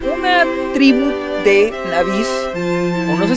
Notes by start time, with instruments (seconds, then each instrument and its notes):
0.00 cello C4, viola E4, violin G4 C5
0.85 cello B3, viola D4, violin D5
1.68 cello C4, viola G4, violin C5 E5
2.53 cello F3, viola F4, violin A5
2.94 viola E4